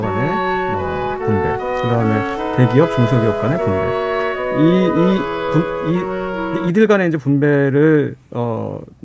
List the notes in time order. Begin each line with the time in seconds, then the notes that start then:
0.00 F#3 F#4 C#5 A5
0.77 G#3 B4 G#5
1.18 A3 A4 F#5
1.58 B3 D#5
1.95 C#4 A4 C#5
2.36 D#4 B4
2.77 E4 G#4 E5
2.97 G#3
3.56 A#3 F#4 C#5
4.34 B3 D#5
4.75 G#4 B4
4.93 A4
5.12 E3 G#4 C#5
5.93 F#3 F#4 A#4
6.32 E4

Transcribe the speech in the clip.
간의 뭐 분배, 그다음에 대기업 중소기업 간의 분배. 이, 이, 이, 이들 간의 이제 분배를, 어,